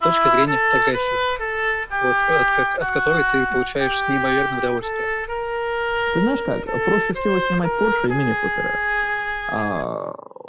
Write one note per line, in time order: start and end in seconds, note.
0.00 0.46 E4
0.46 0.93 A4
0.93 1.39 B4
1.39 1.86 A4
1.90 2.79 G4
2.79 3.73 F#4
3.79 4.81 G4
4.81 5.28 A4
5.28 6.66 A#4
6.66 7.13 A4
7.14 7.61 C5
7.62 8.09 A#4
8.09 9.84 G#4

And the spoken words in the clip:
точки зрения фотографии, вот от, как, от которой ты получаешь неимоверное удовольствие? Ты знаешь как? Проще всего снимать Porsche и Мини Купера. А,